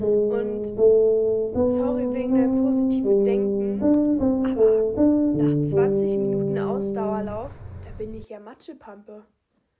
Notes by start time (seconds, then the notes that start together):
0.00 G#3
0.77 A3
1.54 B3
2.29 C4
3.03 G3
3.81 D4
4.19 C4
4.56 A3
4.96 D4
5.33 D3
5.71 G3